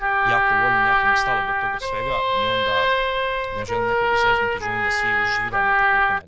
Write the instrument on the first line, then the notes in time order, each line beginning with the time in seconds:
oboe
0.00 G4
1.80 C5
3.68 A#4
4.60 G#4
5.51 G4